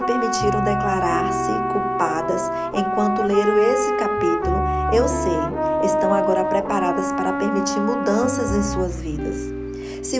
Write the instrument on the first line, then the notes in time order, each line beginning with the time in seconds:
trombone
0.00 F#4
2.17 E4
2.75 F#4
3.32 G#4
4.41 F#4
4.96 E4
5.53 D#4
6.66 C#4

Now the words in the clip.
permitiram declarar-se culpadas enquanto leram esse capítulo, eu sei, estão agora preparadas para permitir mudanças em suas vidas. Se